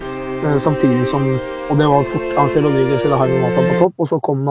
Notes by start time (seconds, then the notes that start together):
0.00 C3 D#4 G4 C5
0.66 C4
1.28 A#3
1.90 A3 F4 C5
2.58 A#3 A#4 D5
3.20 F3 A4 C5
3.56 D#4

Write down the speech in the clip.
Eh, samtidig som Og det var fort Angel Rodriguez eller Jaime Mata på topp, og så kom den